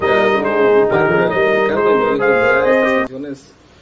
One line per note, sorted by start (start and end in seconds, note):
0.00 0.42 G3
0.00 2.18 D#4
0.00 0.44 A#4
0.00 0.44 D#5
0.42 0.86 G#3
0.42 0.89 G#4
0.42 0.87 C5
0.89 1.07 D#3
0.89 1.08 G4
0.89 1.29 A#4
1.07 1.29 F3
1.07 1.30 G#4
1.29 1.72 G3
1.29 1.76 A#4
1.29 1.73 D#5
1.72 2.37 G#3
1.72 1.98 G#4
1.72 2.19 C5
1.98 2.18 A#4
2.18 2.83 G#4
2.18 3.05 C5
2.18 2.63 F5
2.43 2.64 A#3
2.63 3.07 C4
2.63 3.07 D#5
2.83 3.05 G4